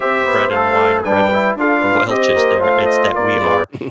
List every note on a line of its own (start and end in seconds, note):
0.00 0.25 C4
0.00 0.51 G4
0.00 1.04 C5
0.00 0.49 E5
0.25 0.50 B3
0.49 1.02 A3
0.49 1.04 A4
0.49 1.02 F5
1.03 1.55 G3
1.03 1.30 D4
1.03 1.56 B4
1.03 1.55 G5
1.32 1.58 E4
1.55 2.06 D4
1.55 2.10 F4
1.55 1.80 A4
1.55 2.09 F5
1.80 2.07 B4
2.06 2.32 C4
2.06 2.59 G4
2.06 3.12 C5
2.06 2.61 D#5
2.34 2.59 A#3
2.59 3.11 A3
2.59 3.63 F4
2.59 2.85 F5
2.85 3.11 D#5
3.13 3.40 A#3
3.13 3.39 A#4
3.13 3.64 D5
3.40 3.64 B3
3.40 3.64 G#4